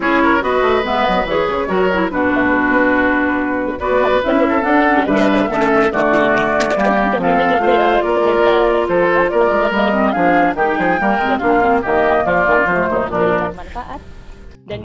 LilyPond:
<<
  \new Staff \with { instrumentName = "flute" } { \time 4/4 \tempo 4 = 142 cis''4 dis''4 e''8 dis''8 cis''4~ | cis''4 b'2.~ | b'4 d''4 e''4 fis''4 | e''2 d''2~ |
d''4 f''2 d''4~ | d''4 c''4 d''4 dis''4 | f''4 g''2 f''4 | dis''4 d''4 c''4 ais'4 | }
  \new Staff \with { instrumentName = "oboe" } { \time 4/4 gis'8 ais'8 b'2. | ais'4 fis'2.~ | fis'4 b'4. a'4. | b'4 a'4 fis'2 |
g'4 a'4 c''4 ais'4~ | ais'4 a'4 ais'2 | gis'4 g'8 gis'8 ais'4 f'4 | g'4 f'4. dis'8 d'4 | }
  \new Staff \with { instrumentName = "clarinet" } { \time 4/4 e'4 fis'4 b4 gis'4 | fis'8 e'8 d'2.~ | d'4 fis'4 e'4 d'8 cis'8 | d'4 cis'4 a2 |
ais4 c'4 f'2~ | f'2. ais8 c'8 | d'4 dis'4 ais8 c'8 d'8 c'8 | ais2 a4 f4 | }
  \new Staff \with { instrumentName = "bassoon" } { \time 4/4 cis'4 b8 a8 gis8 fis8 e8 cis8 | fis4 b,2.~ | b,4 b4 cis'4 d'4 | g4 a4 d2 |
g4 f4 a4 ais4~ | ais4 f4 ais8 gis8 g4 | f4 dis8 f8 g8 gis8 ais4 | dis4 f8 dis8 f8 dis,8 ais,4 | }
>>